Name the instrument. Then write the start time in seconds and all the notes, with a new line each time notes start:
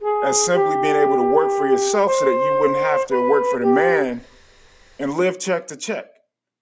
saxophone
0.00 G#4
0.51 G4
2.05 C5
3.09 B4
3.59 G4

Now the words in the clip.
as simply being able to work for yourself so that you wouldn't have to work for the man and live check to check.